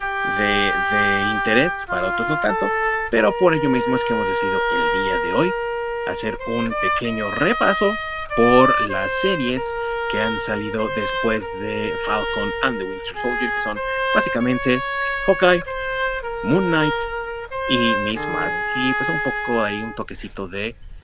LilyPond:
\new Staff \with { instrumentName = "oboe" } { \time 4/4 \tempo 4 = 96 g'2. f'4 | a'4 ais'2.~ | ais'2~ ais'16 c''8 d''8 dis''8.~ | dis''4~ dis''16 d''4 c''4 ais'8.~ |
ais'4~ ais'16 c''4 ais'4.~ ais'16~ | ais'4 gis'4 c''4 cis''4~ | cis''4 c''4 ais'2 | c''4 gis'2. | }